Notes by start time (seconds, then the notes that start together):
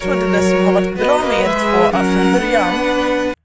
0.00 F#3 F#4 A#4 C#5
0.95 B3 B4 D#5
1.20 A#3
1.43 G#3 G#4 E5
1.91 F#3 C#4 A#4 F#5
2.38 B3 D4 B4